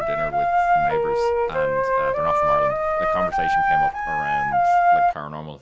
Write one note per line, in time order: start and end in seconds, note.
0.00 0.30 E5
0.31 0.89 F5
0.89 1.49 A#4
1.53 2.13 C5
2.13 2.69 D5
2.69 3.29 D#5
3.31 3.91 G5
3.93 4.52 G#5
4.52 5.12 F5